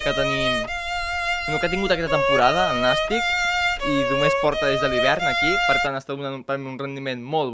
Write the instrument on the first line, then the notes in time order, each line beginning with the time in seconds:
violin
0.00 D#5
0.67 F5
2.07 C#5
2.41 D#5
3.09 F5
3.79 C#5
4.51 D#5
5.18 F5